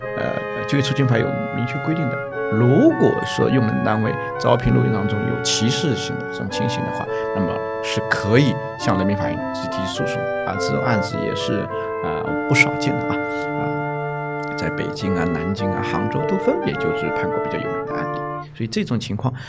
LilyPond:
<<
  \new Staff \with { instrumentName = "trumpet" } { \time 4/4 \tempo 4 = 104 dis''2 f''2 | fis''4 a''4 gis''4. fis''8~ | fis''2.~ fis''16 gis''8.~ | gis''16 a''2.~ a''8.~ |
a''4~ a''16 g''4 f''4 e''8 d''16~ | d''16 c''4 f''2~ f''8.~ | f''2 e''4 d''4 | e''8 f''16 g''16 f''4 e''4 d''4 | }
  \new Staff \with { instrumentName = "horn" } { \time 4/4 c''2 cis''2~ | cis''2. b'4 | a'2.~ a'16 b'8.~ | b'16 cis''2. d''8.~ |
d''16 e''4 d''4 c''4 b'8.~ | b'16 a'2.~ a'8.~ | a'2~ a'8 g'8 f'4 | ais'4 a'2. | }
  \new Staff \with { instrumentName = "trombone" } { \time 4/4 gis'1 | cis'4 fis'2 f'4 | cis'2.~ cis'16 d'8.~ | d'16 e'2. f'8 d'16~ |
d'16 e'8 f'8 g'4 c'8 d'8 e'8.~ | e'4~ e'16 d'2~ d'8.~ | d'2 cis'4 d'4~ | d'4 cis'8 d'4 cis'8 f'4 | }
  \new Staff \with { instrumentName = "tuba" } { \time 4/4 gis2 cis'2 | a8 gis8 fis4 cis'4 cis4 | fis2.~ fis16 b8.~ | b16 a2. d'8.~ |
d'16 c'4 b4 a4 gis8.~ | gis16 a4 d'2 d8.~ | d2 a4 ais4 | a8 g8 a2 d4 | }
>>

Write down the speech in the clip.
呃就业促进法有明确规定的。如果说用人单位招聘录用当中有歧视性的这种情形的话，那么是可以向人民法院提提诉讼的啊。这种案子也是啊、不少见的啊啊，在北京啊、南京啊、杭州都分别就是判过比较有名的案例。所以这种情况，